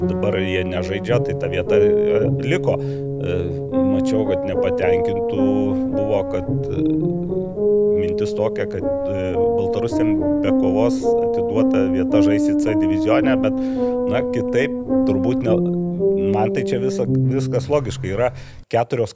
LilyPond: \new Staff \with { instrumentName = "tuba" } { \time 4/4 \tempo 4 = 109 fis2 cis4 gis4 | cis2~ cis8. c'4 cis'16~ | cis'16 b8 ais4 c'4 cis'4 cis16~ | cis16 dis8 f8 fis8 gis2~ gis16 |
cis'4 ais4 dis'8 d'8 c'4 | ais4 c'4 d'4 dis'4 | c'4 b2 c'4 | f4 g2 c4 | }